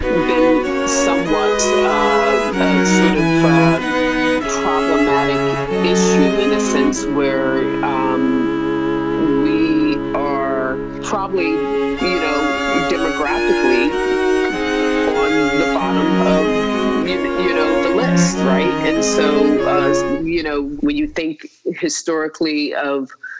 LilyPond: <<
  \new Staff \with { instrumentName = "violin" } { \time 4/4 \tempo 4 = 95 b'4 cis''4 dis''4 e''4 | fis''4 gis''4 fis''4 e''4~ | e''4 dis''2 cis''4~ | cis''1~ |
cis''2. f''4~ | f''8 fis''8 gis''4 fis''2 | f''4 dis''2 cis''4~ | cis''4 dis''2 cis''4 | }
  \new Staff \with { instrumentName = "violin" } { \time 4/4 fis'2 b'2 | ais'4 b'2 gis'4~ | gis'4 a'4 gis'8 fis'8 e'4~ | e'1~ |
e'2 gis'4 cis''4~ | cis''4 ais'2 gis'4~ | gis'4 ais'4 gis'8 fis'8 f'4~ | f'4 ais'4 gis'2 | }
  \new Staff \with { instrumentName = "viola" } { \time 4/4 dis'4 cis'4 gis'8 fis'8 gis'4 | cis'8 dis'8 e'4 dis'4 cis'4~ | cis'2 c'4 gis4~ | gis1~ |
gis2 cis'4 gis'4~ | gis'4 f'4 fis'4 dis'4 | cis'2 c'4 cis'4~ | cis'2 c'4 f'4 | }
  \new Staff \with { instrumentName = "cello" } { \time 4/4 b4 ais4 gis2 | fis4 e4 b4 cis'4 | cis4 fis4 gis4 cis4~ | cis1~ |
cis2. cis'4~ | cis'4 d'4 dis'4 c'4 | cis'4 fis4 gis4 ais4~ | ais8 f8 fis8 dis8 gis4 cis4 | }
>>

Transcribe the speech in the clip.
been somewhat uh, a sort of uh, problematic issue in a sense where um, we are probably you know demographically on the bottom of you, you know the list right? And so uh, you know when you think historically of